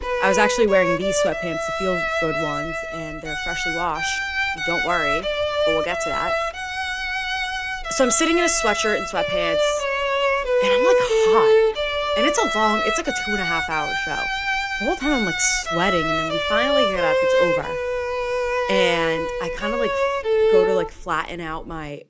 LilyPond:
\new Staff \with { instrumentName = "violin" } { \time 4/4 \tempo 4 = 92 b'4 cis''8 d''8 e''2~ | e''4 fis''4 g''4 fis''8 e''8 | d''4 e''4 fis''2 | e''2 d''4 cis''4 |
b'4 a'4 d''4 e''4 | fis''4 g''2 fis''4 | e''4 d''4 c''4 b'4~ | b'2 cis''4 a'4 | }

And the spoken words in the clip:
I was actually wearing these sweatpants, the feel good ones, and they're freshly washed. Don't worry, but we'll get to that. So I'm sitting in a sweatshirt and sweatpants, and I'm like hot. And it's a long, it's like a two and a half hour show. The whole time I'm like sweating, and then we finally get up, it's over. And I kind of like go to like flatten out my